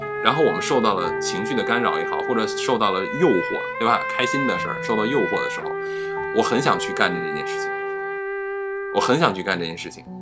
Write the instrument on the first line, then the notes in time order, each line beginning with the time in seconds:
trumpet
0.00 G#4
0.96 G4
2.82 B4
3.73 C5
4.67 B4
5.62 G4